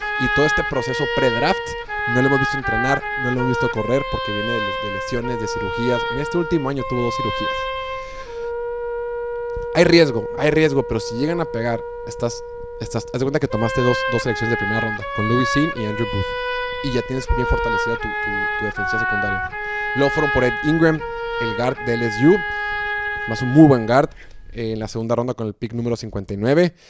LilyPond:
\new Staff \with { instrumentName = "oboe" } { \time 4/4 \tempo 4 = 80 gis'4 ais'4. gis'4 g'8 | gis'8 ais'8 c''2 ais'4~ | ais'4 c''2 ais'4~ | ais'1~ |
ais'2 c''4 gis'4 | cis''4 b'2 ais'4 | gis'4 fis'4 gis'2 | ais'4 gis'2. | }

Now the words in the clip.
Y todo este proceso pre-draft no lo hemos visto entrenar, no lo hemos visto correr porque viene de, los, de lesiones, de cirugías. En este último año tuvo dos cirugías. Hay riesgo, hay riesgo, pero si llegan a pegar, estás, estás, haz de cuenta que tomaste dos, dos selecciones de primera ronda, con Louis Sin y Andrew Booth. Y ya tienes bien fortalecida tu, tu, tu defensa secundaria. Luego fueron por Ed Ingram, el guard de LSU más un muy buen guard en la segunda ronda con el pick número 59.